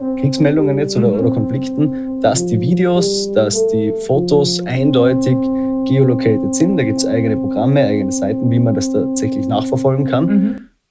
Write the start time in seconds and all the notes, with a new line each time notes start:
0.00 C4
0.55 G3
1.18 C4
2.34 F3
2.94 G3
3.52 A3
4.12 F3
4.72 C4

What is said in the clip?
Kriegsmeldungen jetzt oder, mhm. oder Konflikten, dass die Videos, dass die Fotos eindeutig geolocated sind. Da gibt es eigene Programme, eigene Seiten, wie man das tatsächlich nachverfolgen kann. Mhm.